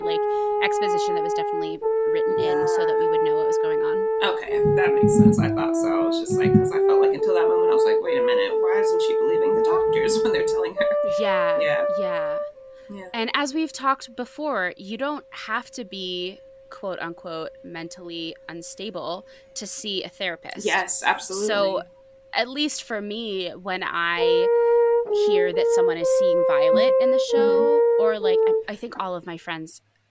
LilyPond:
\new Staff \with { instrumentName = "horn" } { \time 4/4 \tempo 4 = 67 gis'2 a'2~ | a'4 gis'4 e'4 fis'8 g'8 | a'4 b'8 a'2~ a'8 | d''2 c''2~ |
c''1~ | c''1~ | c''2. ais'4 | gis'8 ais'8 c''4. ais'4 a'8 | }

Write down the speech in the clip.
Like exposition that was definitely written in so that we would know what was going on. Okay, that makes sense. I thought so. I was just like, because I felt like until that moment, I was like, wait a minute, why isn't she believing the doctors when they're telling her? Yeah. Yeah. Yeah. Yeah. And as we've talked before, you don't have to be quote unquote mentally unstable to see a therapist. Yes, absolutely. So, at least for me, when I hear that someone is seeing Violet mm-hmm. in the mm-hmm. show, or like I, I think all of my friends